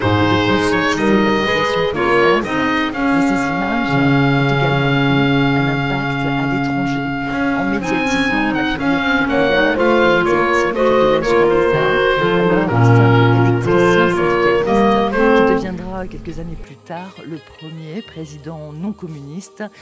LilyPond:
<<
  \new Staff \with { instrumentName = "oboe" } { \time 4/4 \tempo 4 = 123 c''4. cis''8 dis''2 | cis''4 dis''4 f''2~ | f''1~ | f''1 |
gis''4. fis''8 f''4 fis''4 | f''4 cis''4 dis''4 cis''8 c''8~ | c''2 ais'2 | c''4 cis''4 dis''4 c''4 | }
  \new Staff \with { instrumentName = "horn" } { \time 4/4 gis'2 ais'4 b'4 | ais'4 gis'2.~ | gis'1~ | gis'1~ |
gis'2. cis''4 | c''4 ais'4 c''4 ais'4~ | ais'4 a'4 f'2 | a'4 ais'2 a'4 | }
  \new Staff \with { instrumentName = "clarinet" } { \time 4/4 dis'2. gis'4 | f'4 dis'4 cis'2~ | cis'1~ | cis'1 |
dis'8 cis'8 dis'4 cis'4. dis'8 | f'2 fis'4 f'4 | fis'4 f'8 dis'8 cis'2 | f'2 ais4 c'4 | }
  \new Staff \with { instrumentName = "double bass" } { \time 4/4 gis,4 gis4 g4 gis4 | ais4 c'4 cis'2 | cis1~ | cis2. cis'4 |
c'2 cis'8 c'8 ais4 | a4 ais4 a4 ais4 | dis4 f4 ais,2 | f4 ais4 g4 a4 | }
>>